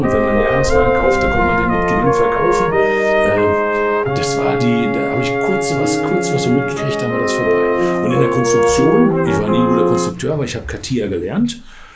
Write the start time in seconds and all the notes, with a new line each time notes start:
0.00 C4 G4 C5 D#5
0.34 A#3
0.66 A3 C4 F5
1.02 G3
1.34 F3 F4 A#4
1.69 A4 D#5
2.01 A#3 A#4 C#5
2.36 G#3
2.70 G3 D#4 D#5
3.35 G#3 G#4 C5
4.05 C#3 C#4 F5
5.77 D#3
6.09 F3
6.44 F#3
6.75 G#3 D#5
7.07 C4
7.25 F#4
7.43 A3 F4
7.78 F3
8.09 A#3 C#5
8.40 A#3
8.75 E3 G4
9.11 C4 C5
9.25 C#4 A#4
9.45 F3 C4 F4 G#4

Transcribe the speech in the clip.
Und wenn man Jahreswagen kaufte, konnte man den mit Gewinn verkaufen. Äh, das war die, da habe ich kurz was, kurz was so mitgekriegt, dann war das vorbei. Und in der Konstruktion, ich war nie ein guter Konstrukteur, aber ich habe Katia gelernt.